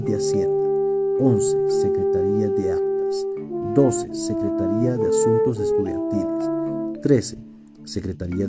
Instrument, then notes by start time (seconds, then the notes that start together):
horn
0.00 G4
3.49 F4
4.08 E4
4.95 A4
5.55 G#4
5.84 E4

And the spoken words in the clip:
de Hacienda. 11. Secretaría de Actas. 12. Secretaría de Asuntos Estudiantiles. 13. Secretaría